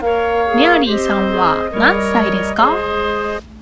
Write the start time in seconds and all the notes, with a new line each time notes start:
0.00 A#3 A#4 C#5 F5
0.46 G#4
0.85 C4 G4 C5 D#5
1.27 G#4
1.71 G3 A#4 C#5
2.56 G#3 G#4 C5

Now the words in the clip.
メアリーさんは何歳ですか